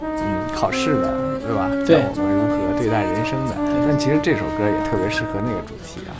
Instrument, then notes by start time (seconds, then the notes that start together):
bassoon
0.00 D#4
0.69 C4
1.42 C#4
2.14 D4
2.85 D#4
3.55 D4
4.28 D#4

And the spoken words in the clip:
嗯考试的，对吧？对教我们如何对待人生的对。但其实这首歌也特别适合那个主题啊。